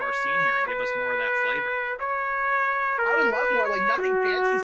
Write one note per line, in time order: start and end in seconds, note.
0.00 0.66 C#5
0.67 1.98 B4
1.99 2.98 C#5
2.98 3.31 A#4
3.31 3.64 B4
3.64 3.97 C#5
3.98 4.63 F#4